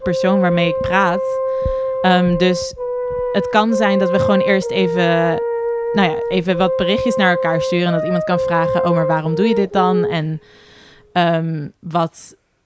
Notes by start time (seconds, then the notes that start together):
0.00 C5
2.77 B4
3.68 C5
4.61 A#4
6.47 C5
7.85 D#5
8.29 C5
9.21 A#4
9.70 G#4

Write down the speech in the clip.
persoon waarmee ik praat. Ehm, dus het kan zijn dat we gewoon eerst even, nou ja, even wat berichtjes naar elkaar sturen. En dat iemand kan vragen: Oh, maar waarom doe je dit dan? En ehm, wat,